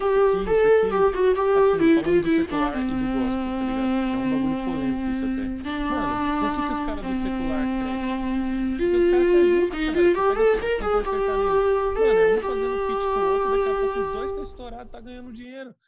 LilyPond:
\new Staff \with { instrumentName = "viola" } { \time 4/4 \tempo 4 = 133 g'4 a'4 g'8 fis'8 g'4 | e'8 f'8 e'8 d'8 c'2~ | c'1~ | c'8 d'2. c'8~ |
c'2.~ c'8 f'8~ | f'4. dis'8 f'8 g'8 a'8 ais'8 | gis'8 g'2 a'4 g'8~ | g'1 | }